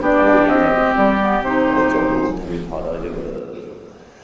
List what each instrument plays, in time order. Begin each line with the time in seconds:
0.00 bassoon B3, clarinet D4, oboe G4, flute D5
0.47 bassoon C4, flute D#5
0.74 clarinet C4
0.96 bassoon G3, flute D5
1.19 clarinet B3
1.40 bassoon C3, clarinet D#4, flute C5